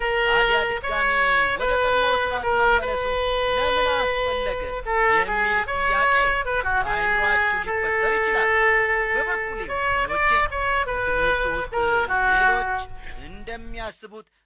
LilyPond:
\new Staff \with { instrumentName = "oboe" } { \time 4/4 \tempo 4 = 149 ais'2 cis''2 | b'2 ais'4 b'4~ | b'1 | a'4 gis'4 cis''2 |
b'8 fis'8 gis'2 a'4~ | a'1 | cis''4 d''4 cis''4 b'4~ | b'4 ais'4 fis'2 | }